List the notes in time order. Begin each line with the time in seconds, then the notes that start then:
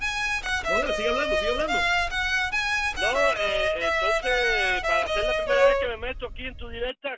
0.00 G#5
0.42 F#5
0.64 E5
0.86 D#5
1.67 F5
2.10 F#5
2.51 G#5
2.96 F#5
3.14 E5
3.35 D#5
3.80 E5
4.22 F#5
4.83 E5
5.06 D#5
5.47 C#5